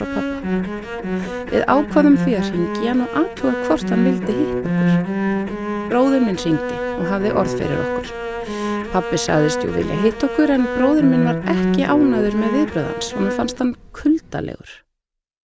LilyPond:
\new Staff \with { instrumentName = "cello" } { \time 4/4 \tempo 4 = 142 cis'4 fis8 gis8 ais8 fis8 b8 ais8 | gis8 fis8 f8 g8 gis4 ais4 | b4 fis4 b,4 f4 | g4 gis4 ais4 b4~ |
b4 b,4 b4 ais4 | gis4 ais4 b4 ais16 gis8. | ais4 b4 e4 fis4 | b,4 gis4 ais4 b4 | }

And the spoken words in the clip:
frá pappa. Við ákvaðum því að ringi hann og aðtúa hvort hann vildi hitt okkur. Bróður minn ringdi og hafði orð fyrir okkur. Pappi saðist jú vilja hitt okkur en bróður minn var ekki ánaður með viðbröðans og hann fannst hann kuldalegur.